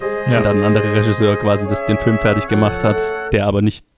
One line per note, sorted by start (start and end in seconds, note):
0.00 1.64 G#3
0.00 2.49 G#4
0.00 1.64 C5
0.00 1.67 D#5
1.64 2.49 C#4
1.64 3.30 C#5
1.64 2.48 E5
2.48 2.92 F3
2.48 3.33 A4
2.48 3.31 F#5
2.92 3.33 A3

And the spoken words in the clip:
Ja. Und dann ein anderer Regisseur quasi das, den Film fertig gemacht hat, der aber nicht